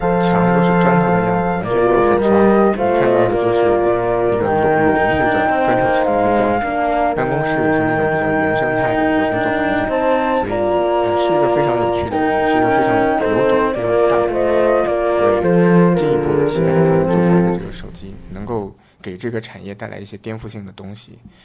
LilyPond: <<
  \new Staff \with { instrumentName = "flute" } { \time 4/4 \tempo 4 = 109 f''2. d''4 | dis''4 f''8 dis''8 d''2 | g''2. f''4~ | f''4 g''2.~ |
g''2 a''4 ais''4~ | ais''2 g''2 | c''4 d''4 dis''4 d''4 | c''4 ais'2 a'4 | }
  \new Staff \with { instrumentName = "horn" } { \time 4/4 c''2. ais'4~ | ais'4 c''4 ais'2~ | ais'2 c''2 | ais'1~ |
ais'2 c''4 d''4~ | d''2 ais'2 | a'4 ais'4 c''4 ais'4 | a'4 ais'8 gis'8 g'4 f'4 | }
  \new Staff \with { instrumentName = "horn" } { \time 4/4 a'2. f'4 | g'4 f'2. | dis'1 | d'4 dis'2.~ |
dis'2. f'4~ | f'2 dis'2~ | dis'4 f'2.~ | f'2 c'2 | }
  \new Staff \with { instrumentName = "cello" } { \time 4/4 f2. ais8 gis8 | g4 a4 ais4 ais,4 | dis4 dis'8 d'8 c'8 ais8 gis4 | ais4 dis2. |
dis'4 d'4 c'4 ais4~ | ais2 dis'4 cis'4 | c'4 ais4 a4 ais4 | f4 d4 e4 f4 | }
>>